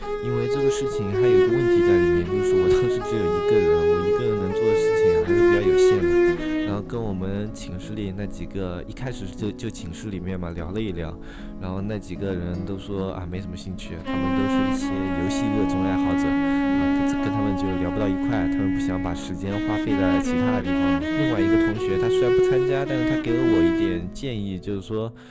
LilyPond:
\new Staff \with { instrumentName = "viola" } { \time 4/4 \tempo 4 = 80 gis'4. fis'8 f'4 fis'4 | gis'2 a'4 f'8 fis'8 | f'8 dis'8 cis'2.~ | cis'1~ |
cis'2~ cis'8. c'4 cis'16~ | cis'1~ | cis'2 dis'8 cis'8 b8 cis'8 | dis'8 e'8 fis'4. dis'8 e'4 | }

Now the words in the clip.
因为这个事情还有一个问题在里面，就是我 当时只有一个人，我一个人能做的事情还是比较有限的。然后跟我们寝室里那几个一开始就就寝室里面嘛聊了一聊，然后那几个人都说啊没什么兴趣，他们都是一些游戏热衷爱好者，啊跟跟他们就聊不到一块，他们不想把时间花费在其他的地方嘛。另外一个同学他虽然不参加，但是他给了我一点建议，就是说